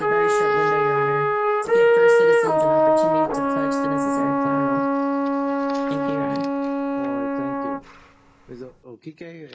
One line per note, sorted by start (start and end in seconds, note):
0.00 1.64 G#4
1.67 2.47 A#4
2.47 3.29 D#4
3.31 7.83 C#4